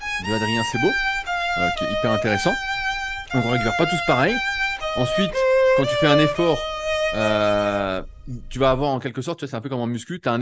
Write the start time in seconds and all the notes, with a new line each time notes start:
0.00 G#5
0.24 A#5
0.73 G5
1.26 F5
1.76 D#5
2.24 G5
3.30 F5
4.26 G5
4.80 D#5
5.33 C5
5.83 D5
6.34 D#5